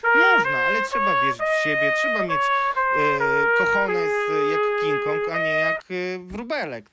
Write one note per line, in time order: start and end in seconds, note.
0.03 0.44 A#4
0.44 0.89 C5
0.91 1.36 C#5
1.39 2.27 D#5
2.27 2.73 C#5
2.75 3.19 C5
3.19 3.87 A#4
3.87 5.33 G#4
5.33 5.78 D#5